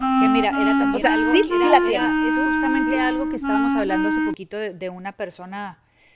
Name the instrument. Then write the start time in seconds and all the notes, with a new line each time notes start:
clarinet
0.00 C4
0.49 C#4
1.00 D#4
1.47 F4
1.94 D#4
3.39 C#4
3.86 D#4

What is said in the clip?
Que mira, era también sea, algo. sí- era- sí la era- tienes. es justamente sí. algo que estábamos hablando hace poquito de, de una persona